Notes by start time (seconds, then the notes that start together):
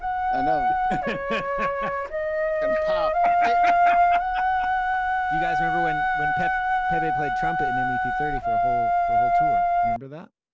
0.00 F#5
1.02 C#5
2.10 D#5
3.13 F5
4.19 F#5
8.41 F5